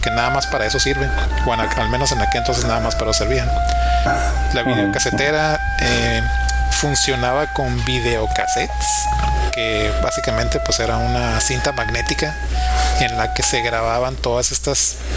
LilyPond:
\new Staff \with { instrumentName = "flute" } { \time 4/4 \tempo 4 = 139 f''4 g''2 a''4~ | a''4 g''8 f''8 e''2 | f''2 g''2~ | g''1~ |
g''2 gis''4 fis''4 | gis''2 e''2~ | e''4 fis''4 gis''2~ | gis''4 fis''2 gis''4 | }